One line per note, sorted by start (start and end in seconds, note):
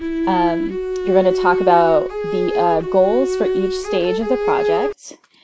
0.00 0.70 E4
0.70 2.09 F#4
2.09 2.80 G#4
2.80 3.83 F#4
3.83 4.01 G#4
4.04 4.21 A4
4.21 4.92 G#4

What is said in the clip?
Um, you're going to talk about the uh, goals for each stage of the project,